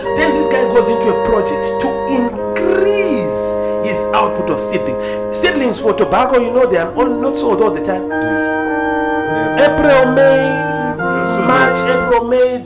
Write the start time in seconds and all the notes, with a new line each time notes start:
0.00 G3 A#3 C#5 A#5
2.30 G#3 D#4 C5 G#5
5.76 C#4 F4 C#5
6.36 B4
6.92 D4 A#4
8.07 D#4 G5
8.67 D4
9.25 D#3 D#4
10.39 D4
10.97 F3 C4 F5
11.55 A4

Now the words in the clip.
Then this guy goes into a project to increase his output of seedlings. Seedlings for tobacco, you know, they are not sold all the time. Yeah. They have April, May, so- March, April, May.